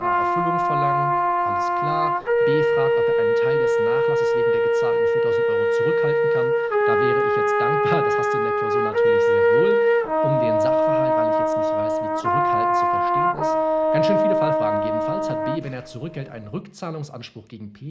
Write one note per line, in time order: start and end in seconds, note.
0.00 2.22 F4
2.26 6.70 A#4
6.70 8.92 G#4
8.93 10.04 A#4
10.05 12.23 D#4
12.23 13.34 F4
13.38 15.61 D#4